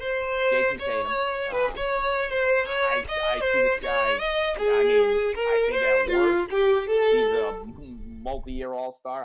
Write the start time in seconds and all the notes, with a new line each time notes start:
0.00 C5
0.79 C#5
1.52 B4
1.76 C#5
2.30 C5
2.66 C#5
3.08 D#5
3.40 C5
3.83 C#5
4.18 D#5
4.58 G#4
5.34 A#4
5.71 C5
6.08 F4
6.50 G4
6.87 A4